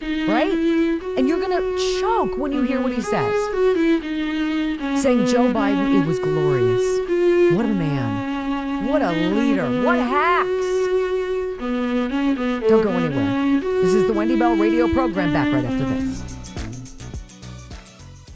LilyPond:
\new Staff \with { instrumentName = "viola" } { \time 4/4 \tempo 4 = 119 dis'4 e'4 fis'2~ | fis'4 b4 gis'4 fis'8 e'8 | dis'4. cis'8 b4 cis'4 | fis'2 f'4 cis'4~ |
cis'2 dis'8 cis'8 b4 | fis'2. b4 | cis'8 b8 a8 b8 cis'4 fis'4 | e'2 d'4 c'4 | }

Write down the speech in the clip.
right? And you're going to choke when you hear what he says. Saying Joe Biden, it was glorious. What a man. What a leader. What hacks. Don't go anywhere. This is the Wendy Bell radio program back right after this.